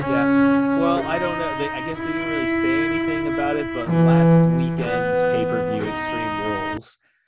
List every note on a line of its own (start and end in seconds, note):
0.00 0.97 C#4
0.99 1.94 D#4
1.94 3.87 E4
3.87 4.83 E3
4.84 5.81 B3
5.84 6.77 D#4